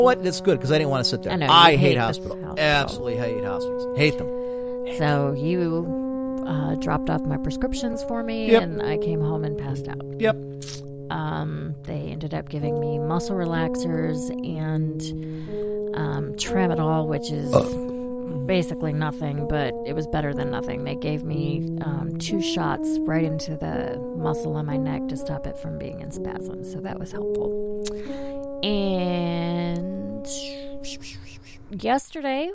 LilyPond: \new Staff \with { instrumentName = "tuba" } { \time 4/4 \tempo 4 = 62 fis2. b4~ | b2 c'2 | cis'4 gis4 cis2~ | cis4 ais4 b4 dis4 |
gis4 ais4 b2 | ais4 b4 e4 e'8 dis'8 | cis'8 b8 ais8 c'8 cis'4 fis4 | gis4 cis'2. | }